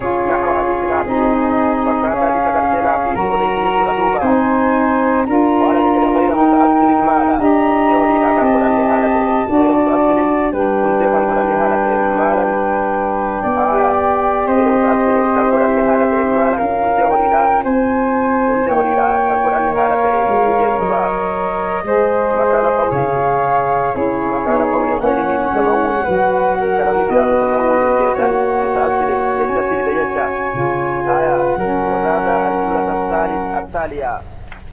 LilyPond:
<<
  \new Staff \with { instrumentName = "flute" } { \time 4/4 \tempo 4 = 57 cis''4 dis''4 f''4 ais''4 | gis''4 ais''4 g''4 ais''4 | a''2 g''2~ | g''4.~ g''16 dis''4 e''4 f''16~ |
f''16 g''8 gis''4 g''4 f''4 dis''16~ | dis''4.~ dis''16 f''4 cis''4 fis''16~ | fis''4.~ fis''16 dis''4 fis''4~ fis''16 | gis''4.~ gis''16 fis''2~ fis''16 | }
  \new Staff \with { instrumentName = "flute" } { \time 4/4 gis'2. ais'4 | c''4 ais'2 dis''4~ | dis''4 d''4 b'2~ | b'8. d''4 c''2 ais'16~ |
ais'8. c''4 cis''2~ cis''16~ | cis''8. c''4 cis''4 gis'4 cis''16~ | cis''8. b'8 ais'8 b'4 cis''4~ cis''16~ | cis''4. b'8 ais'2 | }
  \new Staff \with { instrumentName = "saxophone" } { \time 4/4 f'4 dis'4 cis'4 fis'4 | dis'4 f'4 dis'4 g'4~ | g'4 fis'4 d'2~ | d'4 g'2~ g'8. f'16~ |
f'2~ f'8. ais'4~ ais'16~ | ais'8. gis'2 e'8 dis'8 cis'16~ | cis'8. fis'2.~ fis'16~ | fis'4 f'4 cis'2 | }
  \new Staff \with { instrumentName = "tuba" } { \time 4/4 cis'4 c'4 cis'4 fis4 | c'4 d'4 dis'4 d'4 | c'4 d'4 g2~ | g8. b4 c'2 cis'16~ |
cis'8. c'4 ais4. gis8 fis16~ | fis8. gis4 cis4 cis'8 b8 ais16~ | ais16 gis8 fis4 b4 ais4~ ais16 | cis'4 cis4 fis2 | }
>>